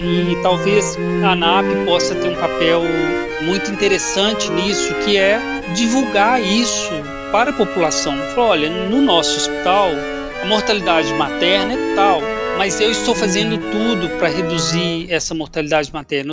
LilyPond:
<<
  \new Staff \with { instrumentName = "violin" } { \time 4/4 \tempo 4 = 128 c''2. b'4 | c''8 d''8 dis''4 f''4 g''4 | gis''4 dis''4 f''4 g''4 | gis''2 dis''4 e''4~ |
e''2. fis''4~ | fis''2 g''4 a''4 | fis''4 a''4 e''4 fis''4 | gis''4 fis''4. e''4. | }
  \new Staff \with { instrumentName = "violin" } { \time 4/4 gis'8 ais'8 c''8 ais'8 gis'4 g'4~ | g'4 c''4 ais'2 | gis'8 ais'8 c''8 ais'8 gis'4 ais'4 | c''2. cis''4~ |
cis''2. d''4~ | d''2. cis''4 | d''4 a'4 cis''4 b'4~ | b'4 cis''4 b'2 | }
  \new Staff \with { instrumentName = "viola" } { \time 4/4 f'4 g'4 f'4 d'4 | dis'8 f'8 g'4 f'4 dis'4~ | dis'4 gis'8 fis'8 f'8 dis'8 cis'4 | dis'2 gis'2~ |
gis'2 a'2~ | a'2 b'4 e'4 | d'4 e'4 a'4 dis'4 | e'2 dis'4 gis'4 | }
  \new Staff \with { instrumentName = "cello" } { \time 4/4 f4 e4 f4 g4 | c4 c'4 d'4 dis'8 d'8 | c'8 ais8 gis4 cis'8 c'8 ais4 | gis2. cis'4~ |
cis'2 a4 d'4~ | d'4 cis'4 b4 a4 | b4 cis'4 a8 b8 a8 gis8 | fis8 e8 a4 b4 e4 | }
>>